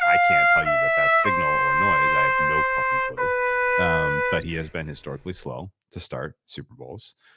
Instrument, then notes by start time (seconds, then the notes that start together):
trumpet
0.00 F5
0.65 E5
1.24 C5
3.17 B4